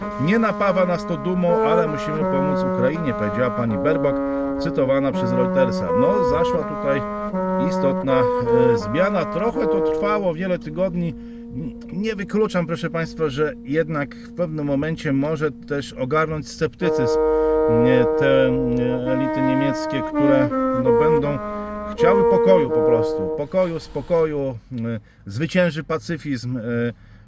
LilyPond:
\new Staff \with { instrumentName = "bassoon" } { \time 4/4 \tempo 4 = 82 gis2 a8 gis8 fis4 | gis4 cis2 fis4 | b4 gis4 fis4 b8 ais8 | gis4 dis4 ais2~ |
ais1~ | ais2. dis4~ | dis2 dis'4. d'8 | c'8 ais8 gis4 ais4 dis4 | }